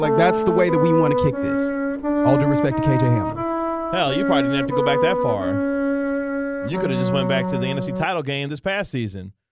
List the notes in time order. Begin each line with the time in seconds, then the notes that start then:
0.00 A3
0.66 B3
1.31 C#4
2.02 D4
2.68 D#4
3.35 E4
4.05 C#4
4.69 B3
5.37 C#4
6.72 F#3